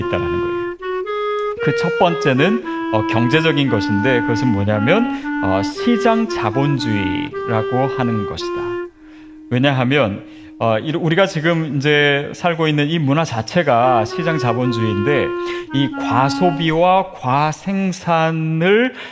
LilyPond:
\new Staff \with { instrumentName = "clarinet" } { \time 4/4 \tempo 4 = 115 f'4. fis'8 gis'4 ais'4 | gis'8 fis'8 e'2 d'4~ | d'4 cis'4 d'4 g'4 | f'8 e'8 d'4 g'2 |
f'4 dis'2.~ | dis'1~ | dis'2~ dis'8 f'8 fis'4 | f'2 dis'8 cis'4. | }